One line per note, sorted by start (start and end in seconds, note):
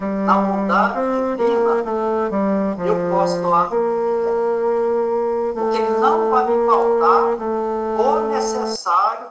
0.00 0.91 G3
0.94 1.37 C4
1.37 1.83 A#3
1.84 2.30 A3
2.30 2.76 G3
2.77 3.69 F3
3.69 5.54 A#3
5.54 6.45 A3
6.45 7.37 A#3
7.38 8.76 A3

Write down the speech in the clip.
na bondade divina, eu posso doar tudo que tenho. Porque não vai me faltar o necessário